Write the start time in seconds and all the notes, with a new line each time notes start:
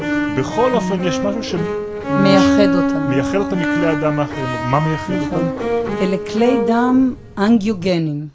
0.00 D4
0.48 D#4
0.98 C4
1.55 G#3
2.03 C#4
3.53 D4
4.33 D#4
5.09 D4
5.31 C4
5.60 A#3
5.87 G#3
6.37 A#3